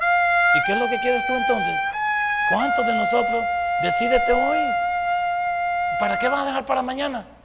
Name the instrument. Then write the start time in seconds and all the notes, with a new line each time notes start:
trumpet
0.00 F5
0.63 G5
1.92 G#5
2.58 F5